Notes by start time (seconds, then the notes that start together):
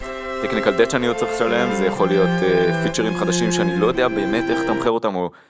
0.00 C4 G4 C5 E5
0.98 A3 A4 F5
1.45 G3
1.96 F3 G4 G5
2.45 E3
2.94 F3 F4 G#5
3.93 C3 E4 G5
4.45 A#4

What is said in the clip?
טכניקל uh, דט שאני עוד צריך לשלם, וזה יכול להיות uh, פיצ'רים חדשים שאני לא יודע באמת איך לתמחר אותם, או